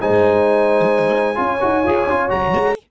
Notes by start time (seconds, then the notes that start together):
0.00 G#3 D#4 C5 G#5
1.35 C#4 F4 C#5
1.60 D#4 F#4
1.83 F4 G#4
2.07 C#4 F4
2.28 F#3 F#4 A#5
2.55 G#3